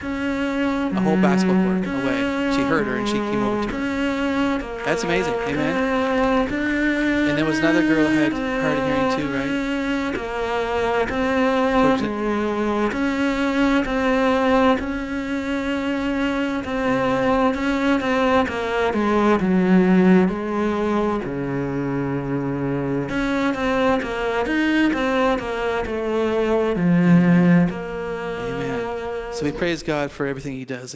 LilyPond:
\new Staff \with { instrumentName = "cello" } { \time 4/4 \tempo 4 = 65 cis'4 fis4 cis'4 gis4 | cis'4 ais4 c'4 d'4 | dis'4 c'4 cis'4 ais4 | c'4 gis4 cis'4 c'4 |
cis'2 c'4 cis'8 c'8 | ais8 gis8 fis4 gis4 cis4~ | cis4 cis'8 c'8 ais8 dis'8 c'8 ais8 | a4 f4 ais2 | }